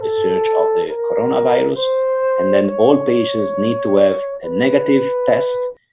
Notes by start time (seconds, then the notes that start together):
0.00 A4
0.89 A#4
1.75 C5
2.63 C#5
4.42 B4